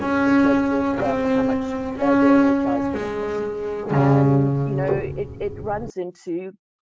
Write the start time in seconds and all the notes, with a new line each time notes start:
0.00 C#4
1.00 C4
1.97 C#4
2.94 G#3
3.90 C#3